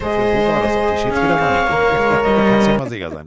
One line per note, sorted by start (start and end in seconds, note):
0.00 1.10 G#3
0.00 1.69 G#4
0.00 1.11 C5
0.00 1.14 D#5
1.10 1.38 C#4
1.10 2.79 C#5
1.10 2.22 F5
1.39 1.67 C4
1.67 1.95 A#3
1.67 2.79 A#4
1.96 2.24 G#3
2.22 2.79 G3
2.22 2.79 D#5